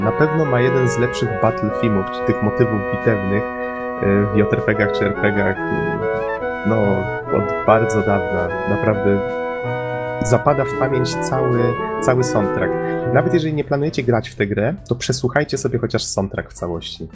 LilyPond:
<<
  \new Staff \with { instrumentName = "trumpet" } { \time 4/4 \tempo 4 = 143 cis''1 | dis''1~ | dis''2.~ dis''16 e''8.~ | e''16 fis''4 gis''4 fis''8 gis''16 a''16 fis''8.~ |
fis''4~ fis''16 e''4 fis''4.~ fis''16~ | fis''16 gis''4 fis''2~ fis''8.~ | fis''4 e''4 b'4 cis''4~ | cis''4 b'8 a'8 g'4 fis'4 | }
  \new Staff \with { instrumentName = "horn" } { \time 4/4 ais'4 b'4 ais'8 b'8 cis''4~ | cis''8 b'2.~ b'8~ | b'1~ | b'16 a'4 gis'4 cis''4 b'8.~ |
b'8. a'8 gis'4 cis''4 b'8.~ | b'1~ | b'4 gis'4. fis'8 e'4 | a'8 gis'8 fis'4. e'4 dis'8 | }
  \new Staff \with { instrumentName = "trombone" } { \time 4/4 fis'4 gis'2 fis'4~ | fis'1~ | fis'2.~ fis'16 b8.~ | b16 cis'8 dis'8 e'2~ e'8.~ |
e'16 dis'4 e'2 dis'8.~ | dis'16 e'2~ e'8. dis'4~ | dis'4 e'4. d'8 cis'8 b8 | a4 b2. | }
  \new Staff \with { instrumentName = "tuba" } { \time 4/4 fis4. f8 fis8 gis8 ais8 fis8 | b1~ | b2~ b16 a4 gis8.~ | gis16 fis4 e4 a4 b8.~ |
b16 b,4 cis'8 b8 a4. gis16~ | gis16 fis8 e8 b4.~ b16 b,4~ | b,4 cis8 d8 e4 a8 gis8 | fis8 e8 dis4 e4 b,4 | }
>>